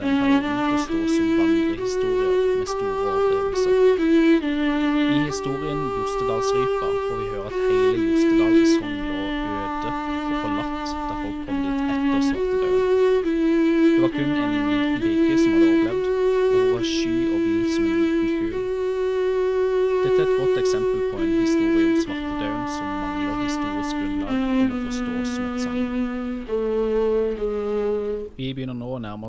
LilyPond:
\new Staff \with { instrumentName = "viola" } { \time 4/4 \tempo 4 = 68 cis'8 d'8 e'4 fis'4 g'4 | fis'8 e'8 d'4 g'2~ | g'8 fis'8 e'4 d'2~ | d'4 cis'4 fis'4 e'4 |
d'4 e'4 fis'4 e'4~ | e'4 fis'2. | e'4 d'2~ d'8 c'8 | b2 a4 gis4 | }